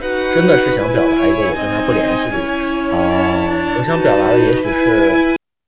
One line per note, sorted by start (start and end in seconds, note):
0.00 0.77 D#4
0.00 0.79 F#4
0.00 1.15 B4
0.00 0.78 F#5
0.79 1.52 E4
0.79 1.55 E4
0.79 3.10 G#5
1.16 1.55 C#5
1.52 2.30 C4
1.52 2.29 D#4
1.52 2.31 D#5
2.30 3.45 C#4
2.30 3.84 E4
2.30 3.85 C#5
3.10 4.63 A5
3.46 3.84 D4
3.86 4.62 D#4
3.86 4.63 F#4
3.86 5.36 B4
4.62 5.36 E4
4.62 5.36 G#5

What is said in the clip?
真的是想表达一个我跟他不联系这件事。哦。我想表达的也许是。